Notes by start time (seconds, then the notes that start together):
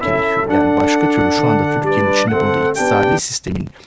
0.00 C#4 E4 A4 E5
0.48 D4 F#5
1.37 D3
1.82 G3 B4 D5
2.27 C4 A4 F#5
2.33 A3
2.75 B3 D4 G4 G5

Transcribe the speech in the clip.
gerekiyor. Yani başka türlü şu anda Türkiye'nin içinde bulduğu iktisadi sistemin